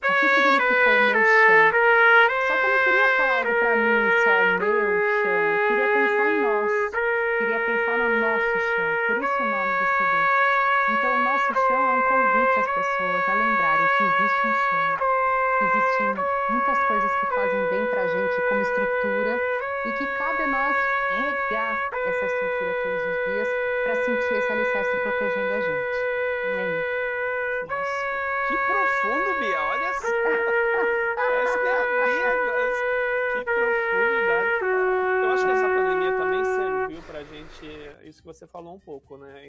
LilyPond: \new Staff \with { instrumentName = "trumpet" } { \time 4/4 \tempo 4 = 52 cis''8 b'8 a'8 ais'8 c''4 ais'4 | gis'2 ais'2 | cis''2 c''4 cis''4~ | cis''4 c''4 cis''4 b'4~ |
b'4 cis''2 b'4~ | b'1 | cis''2 ais'4 b'4~ | b'4 ais'4 fis'2 | }